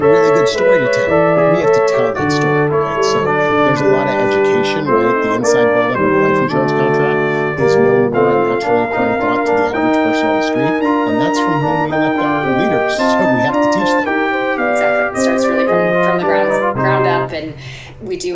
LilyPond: <<
  \new Staff \with { instrumentName = "trumpet" } { \time 4/4 \tempo 4 = 111 e''1 | d''4 cis''4 d''4 b'4~ | b'4 c''4 d''4 c''4 | d''2. f''4~ |
f''2 g''4. gis''8 | ais''2 g''2 | a''4 ais''8 a''8 g''4 f''4 | dis''8 d''8 dis''4 d''4 c''4 | }
  \new Staff \with { instrumentName = "horn" } { \time 4/4 cis''4 b'8 cis''8 d''4 cis''4 | a'2. g'4~ | g'4 f'8 dis'8 d'4 g'4 | fis'2 g'4 f'4 |
ais'1~ | ais'2. dis''4~ | dis''4 d''8 c''8 ais'8 c''8 d''4 | c''2 b'4 g'4 | }
  \new Staff \with { instrumentName = "trombone" } { \time 4/4 a'4 b'4 a'8 gis'8 a'8 g'8 | fis'4 e'4 d'2~ | d'4 c'4 ais4 g4 | a2 ais4 c'4 |
d'8 dis'8 f'8 d'8 dis'2 | f'8 dis'8 f'8 d'8 dis'8 f'8 g'4 | f'8 dis'8 f'4 g'2~ | g'4 gis'8 f'8 d'8 dis'16 f'16 dis'4 | }
  \new Staff \with { instrumentName = "tuba" } { \time 4/4 a4 gis4 e4 a4 | d4 a8 g8 fis8 d8 g4~ | g4 a4 ais4 dis4 | d2 g4 a4 |
ais8 c'8 d'8 ais8 dis'2 | d'4. ais8 dis'8 d'8 c'8 ais8 | c'4 d'4 dis'4 b4 | c'4 f4 g4 c4 | }
>>